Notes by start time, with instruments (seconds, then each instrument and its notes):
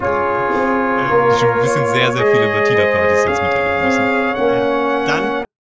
0.00 tuba C#4, trombone F4, horn G#4, trumpet C#5
0.54 tuba C4
1.09 tuba A#3, horn A#4
1.63 horn C#5
2.17 tuba G#3, trombone G#4, trumpet D#5
2.74 horn C5
3.26 tuba C#4, horn C#5, trumpet F5
3.81 tuba C4
4.34 tuba A#3, trombone C#4, trumpet F#5